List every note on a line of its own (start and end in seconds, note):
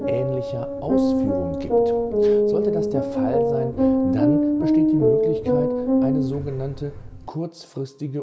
0.00 0.83 C#4
0.88 1.26 C4
1.26 1.68 C#4
1.69 2.11 A#3
2.11 2.93 G#3
2.93 3.14 C#4
3.14 3.31 C4
3.31 3.73 A#3
3.77 4.18 C4
4.18 4.59 D4
4.59 5.00 D#4
5.00 5.41 A3
5.45 5.86 B3
5.86 6.28 C4